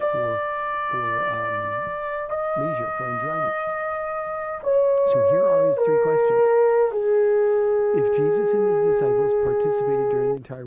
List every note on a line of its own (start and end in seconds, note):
0.00 2.30 D5
2.30 4.60 D#5
4.63 5.77 C#5
5.77 6.91 A#4
6.91 10.37 G#4